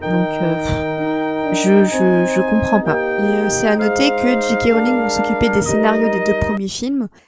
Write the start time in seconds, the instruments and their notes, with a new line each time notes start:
0.00 tuba D#3, trombone D#4, horn A#4, trumpet G5
0.97 tuba D#4
1.42 tuba D4
1.89 tuba C4, horn C5, trumpet G#5
2.82 tuba A#3, horn G4, trumpet G5
3.77 tuba G#3, horn C5, trumpet F5
4.70 trombone D4, horn A#4
5.64 tuba G3, trombone D#4, trumpet D#5